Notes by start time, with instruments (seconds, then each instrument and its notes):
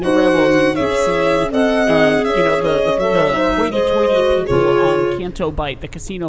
0.00 tuba D#4, clarinet F#4, horn C5, violin F#5
0.74 tuba C#4, clarinet G#4, horn C#5, violin E5
1.51 tuba C4, clarinet A4, horn D#5, violin F#5
1.85 clarinet G#4
2.24 tuba C#4, horn C#5, violin E5
2.64 violin D#5
2.97 tuba F#3, clarinet A4, violin E5
3.31 clarinet D#4, horn C5
3.57 horn A#4
3.71 tuba G#3, clarinet G#4, horn C5, violin D#5
4.11 clarinet F#4
4.44 tuba C#3, clarinet F4, horn G#4, violin C#5